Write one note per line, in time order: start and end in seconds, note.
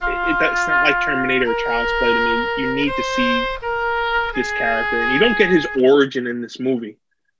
0.00 1.45 F4
1.45 2.86 A#4
2.86 3.58 C5
3.61 4.33 A#4
4.33 5.77 G#4